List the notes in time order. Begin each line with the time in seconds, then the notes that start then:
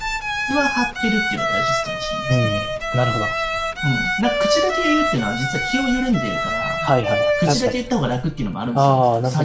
0.00 A5
0.21 G#5
0.95 F#5
1.37 E5
1.84 D#5
2.80 E5
3.75 F#5
4.23 D5
4.69 E5
5.18 F#5
6.13 E5
7.03 D5